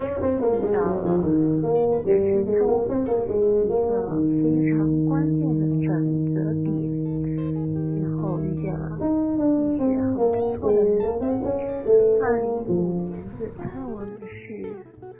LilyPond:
\new Staff \with { instrumentName = "tuba" } { \time 4/4 \tempo 4 = 147 cis'8 c'8 ais8 gis8 fis8 f8 dis4 | ais4 g4 gis8 ais8 c'8 ais8 | gis4 ais4 dis2~ | dis1~ |
dis1~ | dis2 dis'4 d'4 | c'4 ais4 gis4 ais8 c'8 | cis'4 a4 ais4 f4 | }